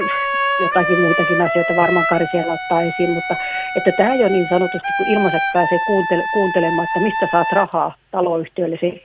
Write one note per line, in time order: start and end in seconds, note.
0.00 0.71 C#5
0.71 1.42 D5
1.44 2.13 E5
2.13 4.81 F#5
4.82 5.54 G5
5.55 7.66 A5